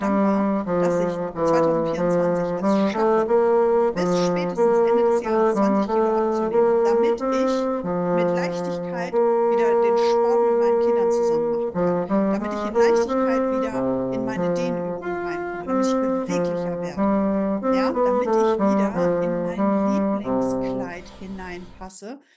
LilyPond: \new Staff \with { instrumentName = "bassoon" } { \time 4/4 \tempo 4 = 92 g4 f4 e4 f4 | g8 a8 ais4 f4 ais4 | a8 g8 a4 ais4 c'4 | f2 ais2~ |
ais2 f8 g8 gis8 ais8 | c'4 c4 f4 f'4 | c'4 f4 g4 c'8 b8 | a8 g8 f4 g4 c4 | }